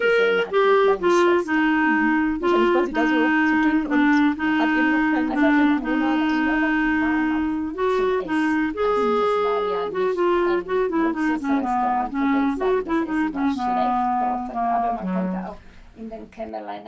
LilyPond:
\new Staff \with { instrumentName = "clarinet" } { \time 4/4 \tempo 4 = 124 ais'4 g'4 f'4 dis'4~ | dis'4 f'4 dis'2 | d'4 dis'2 d'4 | dis'1 |
fis'4 dis'4 gis'2~ | gis'8 fis'8 f'4 fis'8 e'8 dis'8 cis'8 | b4 cis'4 fis'8 e'8 dis'8 cis'8 | b2 ais4 fis4 | }